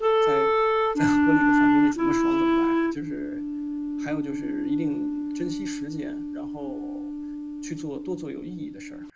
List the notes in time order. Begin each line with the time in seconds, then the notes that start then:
0.00 A4
0.95 D4
1.95 E4
2.93 D4